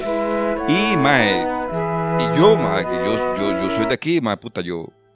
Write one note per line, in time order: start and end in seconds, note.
0.00 0.56 G#3
0.00 1.13 E4
0.00 0.56 B4
0.00 0.56 E5
0.56 1.12 A3
0.56 1.11 C#5
0.56 1.67 F#5
1.11 1.68 B3
1.11 1.69 D#4
1.11 3.63 B4
1.67 2.83 E3
1.67 2.83 G#4
1.67 2.79 E5
2.80 3.36 B3
2.80 3.38 F#4
2.80 3.36 D#5
3.36 3.91 C#4
3.36 3.91 E4
3.36 3.91 E5
3.66 3.91 A#4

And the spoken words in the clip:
Y, mae, y yo, mae, que yo, yo, yo soy de aquí, mae, puta, yo,